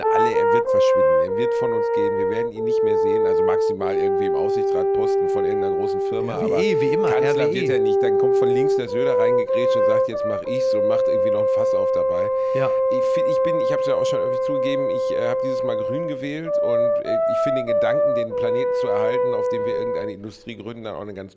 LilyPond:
\new Staff \with { instrumentName = "horn" } { \time 4/4 \tempo 4 = 95 a'8 ais'8 c''4 ais'2 | a'2 g'2~ | g'2 a'2 | g'2 b'4 c''4 |
d''8 c''2.~ c''8~ | c''1~ | c''2 d''4 e''4 | d''4 b'2. | }